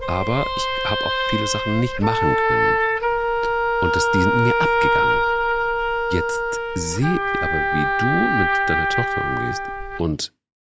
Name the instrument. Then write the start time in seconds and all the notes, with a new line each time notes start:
oboe
0.00 C5
2.01 A4
3.01 A#4
7.01 G4